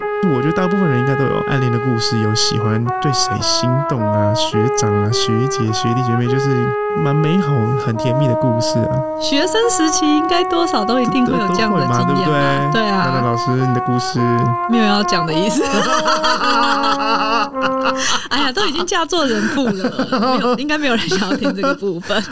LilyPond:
\new Staff \with { instrumentName = "trombone" } { \time 4/4 \tempo 4 = 106 gis'1~ | gis'4 fis'4 e'4 dis'4 | gis'4 g'4 fis'4 gis'4~ | gis'2 dis'2~ |
dis'4 fis'2. | f'1 | fis'4 f'4 fis'8 f'8 dis'8 cis'8 | dis'4 cis'2 c'4 | }